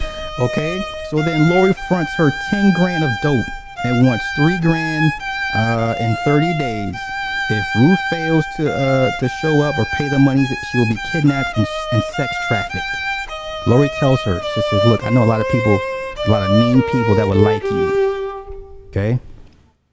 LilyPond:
\new Staff \with { instrumentName = "violin" } { \time 4/4 \tempo 4 = 104 dis''2 f''4 g''4~ | g''2~ g''8 f''8 g''4 | gis''4 g''4 f''2 | g''2. f''4 |
g''2 gis''4 g''8 f''8 | dis''4 f''4 g''4 dis''4~ | dis''4 d''4 c''2 | d''4 ais'4 a'8 g'4. | }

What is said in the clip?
Okay. So then Lori fronts her 10 grand of dope and wants three grand uh, in 30 days. If Ruth fails to uh, to show up or pay the monies, she will be kidnapped and, and sex trafficked. Lori tells her, she says, Look, I know a lot of people, a lot of mean people that would like you. Okay.